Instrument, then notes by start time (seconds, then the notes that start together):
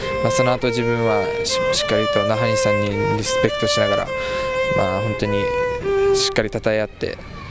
violin
0.00 C5
0.61 A#4
1.48 C5
1.76 D5
2.32 C5
2.91 A#4
3.24 C5
3.47 D5
4.05 C5
5.23 B4
5.82 G4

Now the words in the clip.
まあ、その後自分はしっかりと那覇西さんにリスペクトしながら、まあ、本当にしっかりたたえ合って